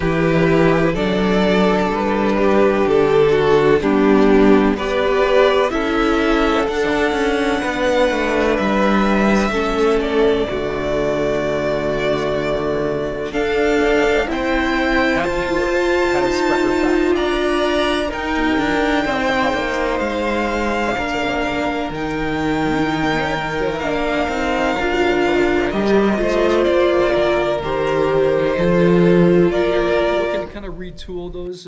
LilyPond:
<<
  \new Staff \with { instrumentName = "violin" } { \time 4/4 \tempo 4 = 63 b'4 d''4 b'4 a'4 | g'4 d''4 e''4 fis''4~ | fis''4 e''4. d''4.~ | d''2 f''4 g''4 |
a''2 ais''4 g''4~ | g''4 f''2 g''4~ | g''4 f''2 dis''4 | d''4 c''2 d''4 | }
  \new Staff \with { instrumentName = "violin" } { \time 4/4 g'4 a'4. g'4 fis'8 | d'4 b'4 a'2 | b'2 a'4 fis'4~ | fis'2 a'4 c''4~ |
c''2 d''4 ais'4 | c''2 ais'2~ | ais'2.~ ais'8 c''8~ | c''8 ais'4. a'4 ais'4 | }
  \new Staff \with { instrumentName = "viola" } { \time 4/4 e'4 d'2. | b4 g'4 e'4 d'4~ | d'2 cis'4 a4~ | a2 d'4 e'4 |
f'2. dis'4~ | dis'2 d'4 dis'4~ | dis'4 d'8 dis'8 f'4 g'8 f'8~ | f'4 g'4 f'2 | }
  \new Staff \with { instrumentName = "cello" } { \time 4/4 e4 fis4 g4 d4 | g4 b4 cis'4 d'8 cis'8 | b8 a8 g4 a4 d4~ | d2 d'4 c'4 |
f'4 dis'4 d'4 dis'8 d'8 | c'8 ais8 gis4 ais4 dis4~ | dis4 ais8 c'8 d'4 g8 a8 | ais4 dis4 f4 ais4 | }
>>